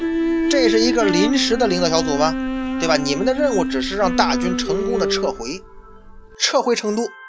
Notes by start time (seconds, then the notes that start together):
0.00 E4
0.99 D4
1.32 C4
4.01 B3
4.65 G3